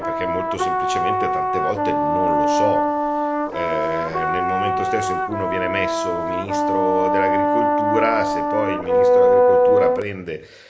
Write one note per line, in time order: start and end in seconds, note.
0.00 0.58 E4
0.58 1.75 F#4
1.75 3.51 D4
3.52 4.11 E4
4.12 5.30 F#4
5.30 6.48 E4
6.48 8.83 D4
8.83 10.01 B3